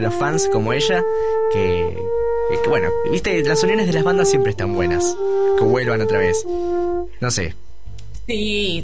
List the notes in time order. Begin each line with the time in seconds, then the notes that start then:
0.00 F4
0.30 G4
0.65 A4
1.94 A#4
3.26 A4
3.89 G4
4.57 F4
5.16 G4
5.82 A4
6.44 F4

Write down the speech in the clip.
los fans como ella, que, que, bueno, viste, las uniones de las bandas siempre están buenas. Que vuelvan otra vez. No sé, Sí,